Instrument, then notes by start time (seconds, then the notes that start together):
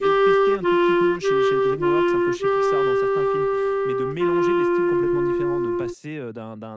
clarinet
0.01 G4
0.60 F4
1.20 G4
1.77 F4
2.39 G4
4.16 F4